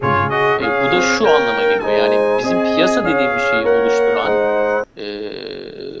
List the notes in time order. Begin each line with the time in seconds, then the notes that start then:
0.00 C#3 F4 G#4 C#5
0.29 F#4 D#5
0.58 C#4 G#4 C#5 F5
0.92 C4
1.21 A#3 A#4 G5
1.79 G#3 D#4 C5 G#5
2.42 C4 G#4 D#5
3.03 C#4 C#5 F5
3.62 A#3 A#4 F#5
4.22 G#3 D#4 C5